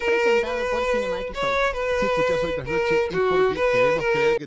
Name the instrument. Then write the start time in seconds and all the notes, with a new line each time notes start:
violin
0.00 A#4
0.44 B4
1.34 C#5
1.73 B4
2.65 A#4
3.13 F#4
3.55 B4
3.98 A#4